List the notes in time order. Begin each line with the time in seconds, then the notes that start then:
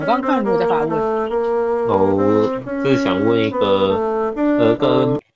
0.00 C#4
0.22 C4
0.44 A#3
0.88 A3
1.29 A#3
2.16 C4
2.65 C#4
3.50 B3
3.88 A3
4.35 D4
4.77 D3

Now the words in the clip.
我刚刚看到你有在发问。哦，就是想问一个，呃，跟